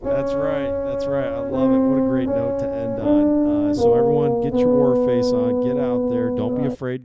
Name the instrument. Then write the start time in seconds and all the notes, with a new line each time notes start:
tuba
0.03 C#4
1.51 C4
2.25 C#4
3.02 D4
3.77 A#3
4.52 B3